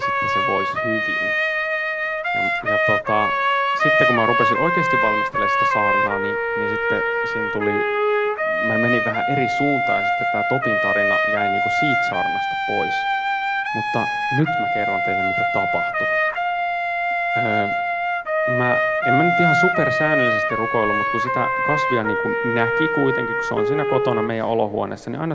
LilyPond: \new Staff \with { instrumentName = "trumpet" } { \time 4/4 \tempo 4 = 79 cis''4 dis''2 f''8 dis''8 | cis''4 dis''8 cis''8 c''4 cis''8 c''8 | ais'2 gis'4 dis''4 | f''2 dis''4 f''4 |
g''2 gis''4 f''4~ | f''4 dis''8 f''2~ f''8 | dis''4 f''4 dis''4 cis''4 | c''4 ais'2 gis'4 | }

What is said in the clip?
sitten se voisi hyvin. Ja, ja tota, sitten kun mä rupesin oikeasti valmistelemaan sitä saarnaa, niin, niin sitten siinä tuli, mä menin vähän eri suuntaan ja sitten tämä Topin tarina jäi niin kuin siitä saarnasta pois. Mutta nyt mä kerron teille, mitä tapahtui. Öö, mä, en mä nyt ihan supersäännöllisesti rukoillut, mutta kun sitä kasvia niin kuin näki kuitenkin, kun se on siinä kotona meidän olohuoneessa, niin aina